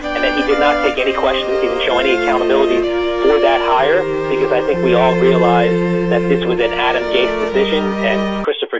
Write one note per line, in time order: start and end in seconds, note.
0.00 0.94 B3
0.00 0.95 D4
0.00 0.96 D5
0.00 0.49 G5
0.49 0.95 F5
0.95 1.42 C4
0.95 1.89 G4
0.95 2.85 C5
0.95 1.88 D#5
1.42 1.89 A#3
1.88 2.84 A3
1.88 3.75 F4
1.88 2.35 F5
2.35 2.82 D#5
2.82 3.78 A#3
2.82 4.71 A#4
2.82 3.76 D5
3.75 4.71 D#3
3.75 4.69 G4
3.75 6.57 C5
4.71 6.58 F3
4.71 7.54 F4
4.71 6.57 A4
6.57 7.04 A#3
6.57 8.45 A#4
6.57 7.53 D5
7.05 7.51 A3
7.51 8.45 G3
7.51 8.45 G4
7.51 8.45 D#5